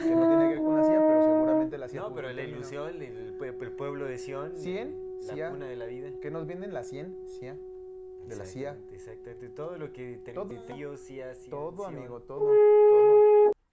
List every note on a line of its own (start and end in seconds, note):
0.00 0.55 E4
0.55 1.70 D#4
1.70 12.37 F#4
12.37 13.53 G#4